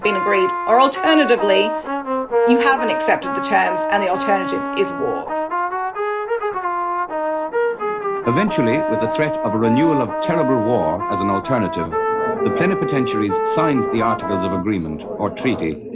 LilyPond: \new Staff \with { instrumentName = "trombone" } { \time 4/4 \tempo 4 = 131 f'2 fis'4 dis'4 | cis'8 c'8 ais4 dis'4 cis'4 | dis'4 cis'2~ cis'8 dis'8 | f'8 fis'8 gis'8. ais'16 gis'16 fis'16 f'4 dis'8~ |
dis'8 ais'8 gis'8 g'8 f'8 dis'4.~ | dis'4 d'4 dis'2 | f'4 e'4 a'4 g'4~ | g'4 a'4 g'8 f'8 e'4 | }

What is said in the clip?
been agreed. Or alternatively, you haven't accepted the terms and the alternative is war. Eventually, with the threat of a renewal of terrible war as an alternative, the plenipotentiaries signed the Articles of Agreement, or treaty,